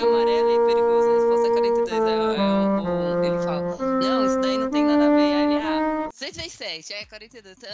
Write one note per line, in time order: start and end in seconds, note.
0.00 1.87 A#3
1.89 2.35 A3
2.35 2.82 G3
2.82 3.76 F3
3.77 4.70 C4
4.70 5.62 D4
5.62 6.09 D#4